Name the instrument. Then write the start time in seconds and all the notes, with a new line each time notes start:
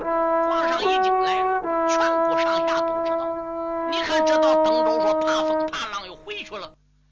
trombone
0.00 E4
0.84 F#4
1.63 E4
4.08 D#4